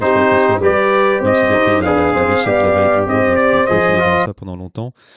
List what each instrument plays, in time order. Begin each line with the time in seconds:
0.00 tuba C4, trombone D#4, horn G4, trumpet C5
0.58 tuba G3, trombone G4, horn B4, trumpet D5
1.19 tuba C4, horn C5, trumpet D#5
1.52 tuba D#4
1.81 tuba D4, trombone G#4, horn B4, trumpet F5
2.12 tuba C4, horn C5
2.44 tuba B3, trombone G4, horn D5
3.06 tuba C4, horn C5, trumpet D#5
3.35 trumpet D5
3.66 tuba F3, trombone G#4, trumpet D#5
3.99 trombone F4